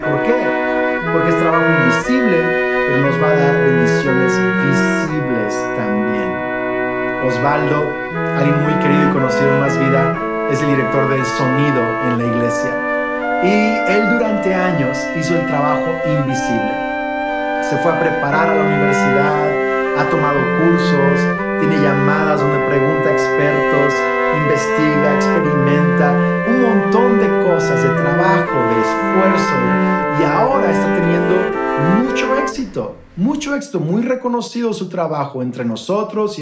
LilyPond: <<
  \new Staff \with { instrumentName = "trumpet" } { \time 4/4 \tempo 4 = 59 b'4. cis''8 dis''4 cis''4~ | cis''4 b'2.~ | b'4 e''4 cis''2 | d''4 f''4 e''2 |
g''2 f''4 e''8 d''8~ | d''2 e''2~ | e''4 d''2 e''8 d''8 | c''2 b'4 a'8 b'16 c''16 | }
  \new Staff \with { instrumentName = "trumpet" } { \time 4/4 fis'4 gis'8 ais'8 b'2 | ais'4 fis'2. | gis'8 a'8 b'8 gis'8 e'4 a'4 | g'1~ |
g'2 b'4 c''4~ | c''4 b'4 c''2~ | c''2~ c''8 b'4. | a'2 g'2 | }
  \new Staff \with { instrumentName = "horn" } { \time 4/4 dis'4 e'4 fis'4 gis'4 | fis'8 e'8 dis'2. | e'4 b8 e'8 a4 e'4 | d'2. c'4 |
d'2 g'2 | a'4 g'2. | a'2 g'4. f'8 | e'4 d'2 e'8 c'8 | }
  \new Staff \with { instrumentName = "cello" } { \time 4/4 b4 e4 b4 e4 | fis4 b,2. | e8 fis8 gis8 e8 a2 | b2 c'2~ |
c'4 b4 g4 c'4 | f4 g4 c4 c'8 b8 | a8 g8 f4 g4 e4 | a8 g8 fis8 d8 g8 a8 c'8 a8 | }
>>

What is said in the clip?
¿Por qué? Porque es trabajo invisible, pero nos va a dar bendiciones visibles también. Osvaldo, alguien muy querido y conocido en Más Vida, es el director del sonido en la iglesia. Y él durante años hizo el trabajo invisible. Se fue a preparar a la universidad, ha tomado cursos, tiene llamadas donde pregunta a expertos, investiga, experimenta, un montón de cosas, de trabajo, de esfuerzo. Y ahora está teniendo mucho éxito, mucho éxito, muy reconocido su trabajo entre nosotros y